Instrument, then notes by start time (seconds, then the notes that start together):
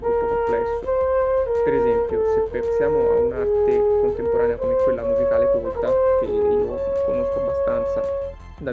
horn
0.02 A#4
0.84 C5
1.46 A#4
2.08 A4
2.51 A#4
3.33 G#4
4.14 A#4
4.58 C5
5.00 C#5
5.63 C5
5.75 A#4
5.84 C5
6.25 G#4
6.68 C#5